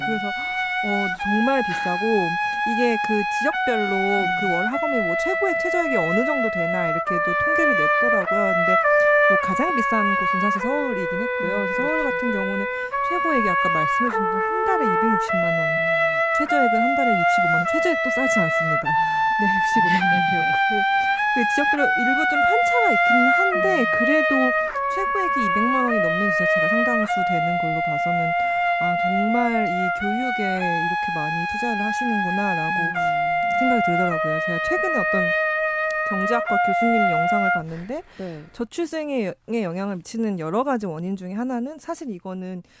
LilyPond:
\new Staff \with { instrumentName = "trumpet" } { \time 4/4 \tempo 4 = 51 fis''4 gis''2 fis''4 | e''2 d''4 e''8 d''8 | cis''4 b'2 cis''4 | a'4 e''4 f''4 e''4 |
a''4 g''4 gis''8 fis''8 f''4 | dis''4 cis''4 dis''4 f''4~ | f''4. fis''8 gis''2 | f''4 dis''2 f''4 | }